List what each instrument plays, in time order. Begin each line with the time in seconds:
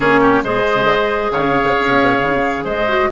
0.00 bassoon A#3, clarinet C#4, oboe G#4, flute C#5
0.20 oboe G4
0.42 bassoon G#3, clarinet G#4, oboe C5, flute D#5
1.30 bassoon C#3, oboe C#5, flute F5
1.79 bassoon C#4
2.21 bassoon C#3
2.64 bassoon G#3, oboe C5, flute D#5
2.88 clarinet F#4